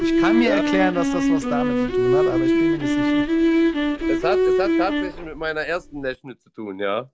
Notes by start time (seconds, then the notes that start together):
0.00 E4
0.46 D4
0.94 C#4
1.42 B3
1.88 F#4
2.31 E4
2.81 D4
3.27 E4
3.73 D4
4.01 E4
4.21 F#4
4.65 E4
4.88 D4